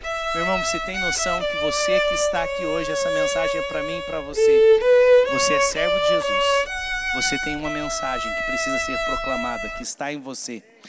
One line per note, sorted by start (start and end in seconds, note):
0.03 0.93 E5
0.93 1.16 F#5
1.18 1.40 E5
1.40 2.33 D5
2.33 4.33 C#5
4.35 4.80 A4
4.80 5.25 B4
5.25 5.72 C#5
5.75 6.22 D5
6.22 6.66 C#5
6.66 7.59 F#5
7.63 9.84 E5